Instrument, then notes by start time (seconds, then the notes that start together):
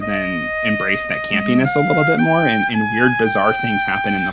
trumpet
0.00 D#5
1.64 F5
2.17 G5
2.72 G#5
3.25 G5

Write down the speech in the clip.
then embrace that campiness mm-hmm. a little bit more and, and, weird, bizarre things happen in the